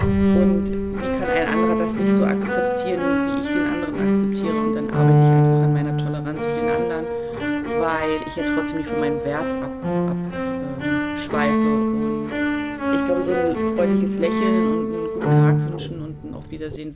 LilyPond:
\new Staff \with { instrumentName = "double bass" } { \time 4/4 \tempo 4 = 122 g2 c'8 b8 a4 | g4 b4 cis'4 d'4 | g4 a4 d2~ | d4 ais2 d'8 ais8 |
dis'4 d'4 ais4 c'4 | f4 c'4 d'4 a4~ | a4 d'4 cis'4 b8 a8 | g4 a2 d4 | }